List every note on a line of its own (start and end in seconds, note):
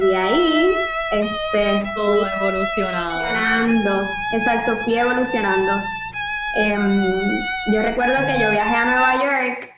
0.00 1.21 E5
1.21 1.83 D#5
1.84 3.07 E5
3.09 3.67 F#5
3.67 4.89 G#5
4.89 6.12 A5
6.13 6.74 G#5
6.74 7.96 F#5
7.99 8.59 G#5
8.59 9.17 A5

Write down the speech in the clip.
de ahí... Este, Todo evolucionado. Evolucionando, exacto, fui evolucionando. Em, yo recuerdo que yo viajé a Nueva York